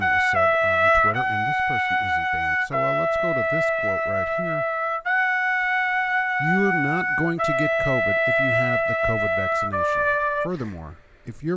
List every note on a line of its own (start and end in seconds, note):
0.00 0.35 F#5
0.35 1.13 E5
1.14 2.70 F#5
2.71 5.04 E5
5.04 7.38 F#5
7.38 9.72 E5
9.72 10.49 D5